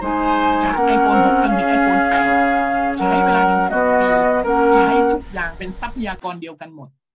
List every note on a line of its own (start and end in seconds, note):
0.00 0.75 G#3
0.00 0.75 D#4
0.00 0.73 C5
0.00 0.75 G#5
0.73 1.10 A#3
0.73 3.71 C#4
0.73 1.47 A#4
0.73 1.46 F#5
1.10 1.47 C4
1.46 2.22 C#4
1.46 2.97 G#4
1.46 2.94 F5
2.24 2.98 C#3
2.95 3.72 F#3
2.95 3.70 A#4
2.95 3.69 F#5
3.69 4.44 B3
3.69 4.43 F#4
3.69 4.43 D#5
4.43 5.18 A#3
4.43 5.18 C#4
4.43 5.17 A#4
4.43 5.19 F#5